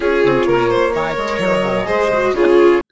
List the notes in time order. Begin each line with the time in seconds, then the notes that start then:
0.00 C#4 F4 G#4 C#5
0.25 C4
0.45 A#3 A#4
0.69 C5
0.92 A#4 C#5
1.17 G#3
1.39 F#3 D#5
1.85 G#3 G#4 C5
2.13 F#4
2.32 C#3 F4 G#4 C#5